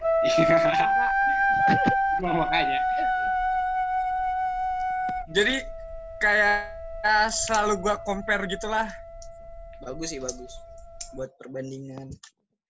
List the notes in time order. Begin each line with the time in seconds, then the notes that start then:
0.00 E5
0.71 G5
2.25 F#5
5.23 E5